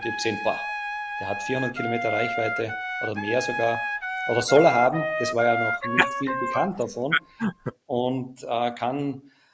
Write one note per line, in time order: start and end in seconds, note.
0.00 1.75 G#5
1.75 2.65 F5
2.67 3.12 F#5
3.15 4.01 G#5
4.01 4.46 F#5
4.47 4.92 F5
4.92 5.37 D#5
5.38 5.80 F5
5.80 6.25 C#5
6.26 6.71 C5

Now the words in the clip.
Ich habe gesehen, boah, der hat 400 Kilometer Reichweite oder mehr sogar. Oder soll er haben. Das war ja noch nicht viel bekannt davon. Und äh, kann